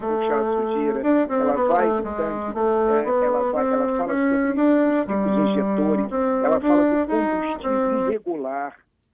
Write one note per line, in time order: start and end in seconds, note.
0.00 0.99 A3
1.02 1.28 D4
1.28 1.54 C4
1.54 1.76 B3
1.76 2.02 A3
2.03 2.54 G#3
2.54 3.04 A3
3.04 3.54 B3
3.54 4.05 C4
4.06 4.55 C#4
4.55 5.06 D4
5.07 6.09 G3
6.09 6.60 C4
6.61 7.07 D4
7.07 7.58 D#4
7.62 8.13 C4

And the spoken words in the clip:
puxar a sujeira, ela vai do tanque, é, ela, vai, ela fala sobre os bicos injetores, ela fala do combustível irregular,